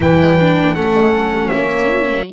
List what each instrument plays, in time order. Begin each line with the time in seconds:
0.00 double bass E3, viola E4, horn B4, trumpet G5
0.40 viola D4
0.74 double bass A3, viola C#4, horn A4, trumpet F#5
1.48 double bass A#3, horn C#5, trumpet E5